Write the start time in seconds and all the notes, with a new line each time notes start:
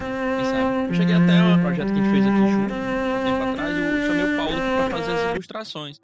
0.00 C4
0.89 F3
1.79 G3
2.69 C4
3.56 D4
4.51 C4
4.90 A#3